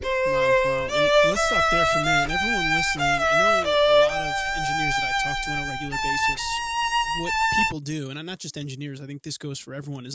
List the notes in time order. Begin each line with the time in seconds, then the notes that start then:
0.03 C5
0.88 D5
1.35 E5
2.03 F5
2.28 G5
2.98 F5
3.18 E5
3.64 D5
4.08 G5
5.91 A5
6.37 A#5
7.26 A5